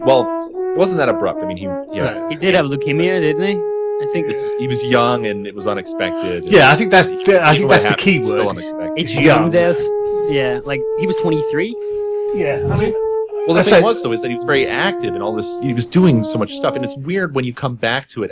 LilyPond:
\new Staff \with { instrumentName = "horn" } { \time 4/4 \tempo 4 = 113 e'4 fis'4 e'8 dis'8 cis'8 dis'8 | e'8 fis'8 gis'2.~ | gis'2~ gis'8 fis'8 e'4 | fis'2 gis'4 fis'4 |
dis'4 e'4 gis'2 | a'2 gis'2 | a'4 gis'8 fis'8 f'2~ | f'2 dis'4 cis'4 | }